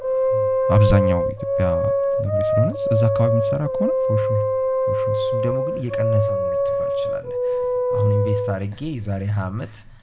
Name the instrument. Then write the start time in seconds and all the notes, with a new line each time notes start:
horn
0.00 C5
1.37 C#5
2.25 D#5
2.71 C#5
3.63 C5
5.87 C#5
7.23 B4